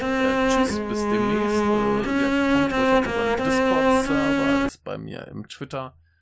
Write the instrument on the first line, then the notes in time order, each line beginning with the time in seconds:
cello
0.00 C4
0.69 G#3
2.04 C#4
2.70 C4
3.05 A#3
3.37 C4
4.04 C#4